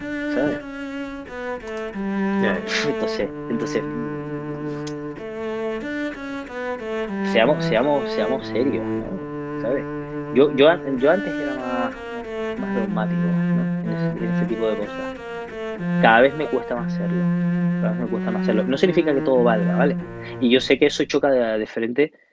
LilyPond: \new Staff \with { instrumentName = "cello" } { \time 4/4 \tempo 4 = 93 d'4 cis'4 b8 a8 g4 | a4 d2. | a4 d'8 cis'8 b8 a8 g8 e8 | a4 a,4 d2~ |
d4 d'4 c'8 ais8 a8 g8 | f4. e8 f8 a8 c'8 ais8 | a8 f8 ais4 f2 | fis4 dis4 f4 ais,4 | }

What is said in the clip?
¿sabes? Entonces, entonces seamos, seamos, seamos serios, ¿no? ¿Sabes? Yo, yo, yo antes era más, más dogmático, ¿no? En ese, en ese tipo de cosas. Cada vez me cuesta más hacerlo. cada vez me cuesta más hacerlo. No significa que todo valga, ¿vale? Y yo sé que eso choca de, frente